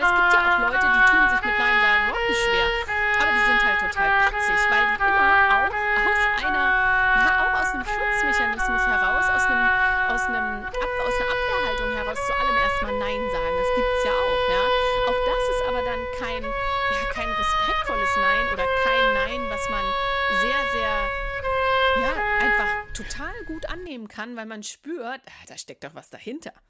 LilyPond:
\new Staff \with { instrumentName = "oboe" } { \time 4/4 \tempo 4 = 84 f'4 fis'4 gis'4 ais'4 | gis'4. g'8 gis'4 g'4 | gis'4 fis'2 gis'4 | fis'2. b'4~ |
b'4 cis''4 b'2~ | b'2. cis''4 | dis''4 cis''4 c''4 cis''4~ | cis''2 c''4 gis'4 | }